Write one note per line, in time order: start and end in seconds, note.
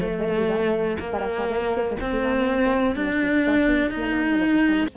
0.00 0.97 A3
0.99 1.96 A#3
2.00 2.95 C4
2.95 3.90 D4
3.90 4.87 D#4